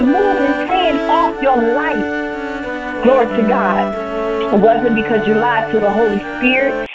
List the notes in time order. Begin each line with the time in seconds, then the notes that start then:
0.00 B3 D4 B4 G5
0.67 C#4 E4 A4 E5
1.31 D4 F#5
2.33 C#4
2.62 B3 B4
2.96 A3
3.28 G3 E5
3.92 A3 C#4 A4
4.57 D3 D4 F#5
5.88 D4
6.19 A#3 A#4 G5
6.55 A3 C5